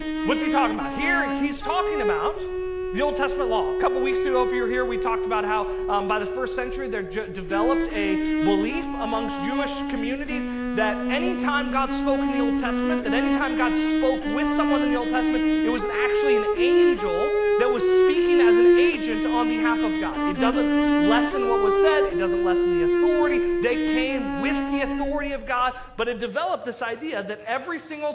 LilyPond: \new Staff \with { instrumentName = "viola" } { \time 4/4 \tempo 4 = 76 dis'4 cis'4 gis'4 fis'4~ | fis'1~ | fis'4. e'8 dis'4 cis'4~ | cis'4 b2 cis'4 |
b8 cis'8 dis'4 d'4 dis'4 | gis'4 f'8 gis'4 fis'8 f'4 | dis'4. d'16 c'16 d'4 g'4 | f'2 dis'8 cis'4. | }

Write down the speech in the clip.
what's he talking about? Here, he's talking about the Old Testament law. A couple weeks ago, if you were here, we talked about how um, by the first century there j- developed a belief amongst Jewish communities that anytime God spoke in the Old Testament, that anytime God spoke with someone in the Old Testament, it was actually an angel that was speaking as an agent on behalf of God. It doesn't lessen what was said, it doesn't lessen the authority. They came with the authority of God, but it developed this idea that every single